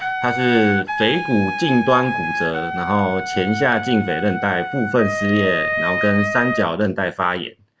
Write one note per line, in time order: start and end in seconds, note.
0.00 0.83 F#5
0.86 2.53 G#5
2.53 4.98 F#5
4.98 6.64 D#5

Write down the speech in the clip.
他是腓骨近端骨折，然后前下胫腓韧带部分撕裂，然后跟三角韧带发炎。